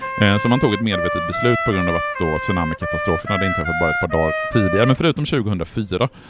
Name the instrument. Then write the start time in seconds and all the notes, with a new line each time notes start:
trumpet
0.00 C5
0.91 D5
1.31 E5
1.72 D5
2.15 C5
2.80 D5
3.25 E5
3.64 F5
4.09 D#5
4.52 D5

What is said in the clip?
Eh, så man tog ett medvetet beslut på grund av att då tsunamikatastrofen hade inträffat bara ett par dagar tidigare. Men förutom 2004